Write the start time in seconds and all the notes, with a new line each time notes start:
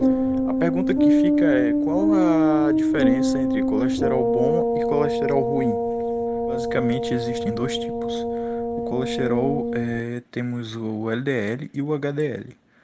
0.00 C4
0.96 D4
1.96 D#4
2.98 C4
4.00 A#3